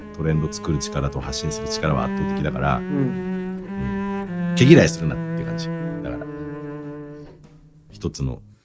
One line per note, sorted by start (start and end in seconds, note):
0.00 1.20 G#3
1.25 1.84 A3
1.84 2.43 G3
2.43 3.63 F#3
3.67 4.27 G3
4.28 4.84 F3
4.84 6.04 E3
6.04 7.24 D3